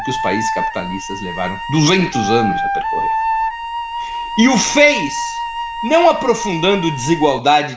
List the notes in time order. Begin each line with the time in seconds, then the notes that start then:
0.00 A5
0.70 A#5
2.11 G5
2.81 A5
3.50 A#5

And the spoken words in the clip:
que os países capitalistas levaram 200 anos a percorrer. E o fez não aprofundando desigualdade